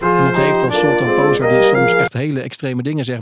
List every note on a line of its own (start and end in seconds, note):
0.01 0.71 F3
0.01 0.34 F4
0.01 0.35 G#4
0.01 0.70 C5
0.34 0.68 D#4
0.34 0.69 G4
0.68 1.04 A#3
0.68 1.03 D4
0.68 1.40 F4
0.68 1.40 D5
1.04 1.39 G#3
1.04 1.39 C4
1.39 1.75 G3
1.39 2.08 A#3
1.39 1.75 G4
1.39 1.74 D#5
1.74 2.08 F3
1.74 2.08 G#4
1.74 2.08 F5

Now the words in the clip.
iemand heeft als Sultan Pozar, die soms echt hele extreme dingen zegt.